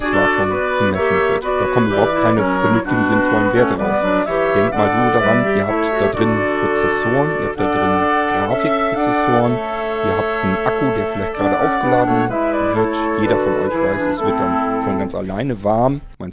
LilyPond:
<<
  \new Staff \with { instrumentName = "flute" } { \time 4/4 \tempo 4 = 127 d''2 e''4 d''8 cis''8 | d''4 cis''4 b'4. cis''8 | d''4 e''4 fis''4 e''4~ | e''4 d''2. |
fis''2 e''4 fis''4 | e''1 | fis''2 e''8 d''8 cis''4 | b'2 a'2 | }
  \new Staff \with { instrumentName = "oboe" } { \time 4/4 a'4 b'4 cis''4 b'4~ | b'4 ais'4 fis'2 | b'4 cis''4 d''2 | cis''4 a'2. |
d''2 e''4 d''4 | cis''1 | d''4. cis''8 b'4 a'4~ | a'4 gis'4 e'2 | }
  \new Staff \with { instrumentName = "clarinet" } { \time 4/4 fis'2 g'4 fis'4 | g'8 e'8 cis'8 d'16 e'16 d'4. cis'8 | b8 d'8 g'4 a'4 b'8 g'8 | e'8 fis'16 g'16 fis'2. |
a'1~ | a'1~ | a'4 d'4 e'2 | fis'4 e'8 d'8 c'2 | }
  \new Staff \with { instrumentName = "bassoon" } { \time 4/4 d'4 b4 ais4 b4 | e4 fis4 b,4 b8 a8 | g8 fis8 e4 d4 g4 | a4 d2. |
d'2 cis'4 d'4 | a1 | d'8 cis'8 b8 a8 gis4 a4 | d4 e4 a4 a,4 | }
>>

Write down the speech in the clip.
Smartphone gemessen wird. Da kommen überhaupt keine vernünftigen, sinnvollen Werte raus. Denkt mal du daran, ihr habt da drin Prozessoren, ihr habt da drin Grafikprozessoren, ihr habt einen Akku, der vielleicht gerade aufgeladen wird. Jeder von euch weiß, es wird dann von ganz alleine warm. Mein